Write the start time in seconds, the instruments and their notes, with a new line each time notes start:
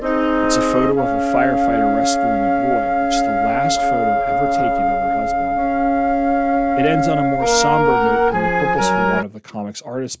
0.00 bassoon C4, clarinet D#4, oboe G#4, flute D#5
0.93 clarinet C#4, bassoon C#4, flute F5
3.73 bassoon C#3
5.54 bassoon C#4
7.40 bassoon A#3, oboe A#4
7.85 flute F#5
8.29 bassoon F3, oboe G#4, flute G#5
8.77 bassoon F#3, oboe A#4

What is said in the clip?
It's a photo of a firefighter rescuing a boy, which is the last photo ever taken of her husband. It ends on a more somber note than the purposeful one of the comic's artist